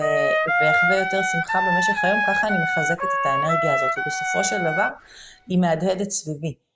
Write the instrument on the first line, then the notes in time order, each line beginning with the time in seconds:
trumpet
0.00 D#5
0.47 F5
0.96 F#5
1.47 A5
1.95 G#5
2.47 F#5
2.98 C#5
3.48 E5
3.95 F#5